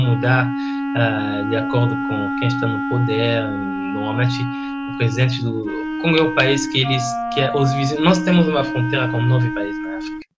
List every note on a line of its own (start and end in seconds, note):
0.00 5.64 C#4
5.64 6.77 D#4
6.82 7.94 A#3
7.94 10.20 D#4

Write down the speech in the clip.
mudar uh, de acordo com quem está no poder. Normalmente, o presidente do Congo é um país que eles, que é os vizinhos. Nós temos uma fronteira com nove países na África.